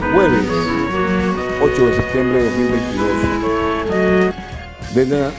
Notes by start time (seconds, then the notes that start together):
0.00 G#3 B3 D#4 B4
0.25 F#3
0.45 E3 G#4 C#5
0.66 C#3 E4
0.88 F#3 A#3 F#4
1.35 B2 B3 D#5
2.94 G#3 E4 B4
3.41 A3 C#5
3.88 F#3 F#4 D#5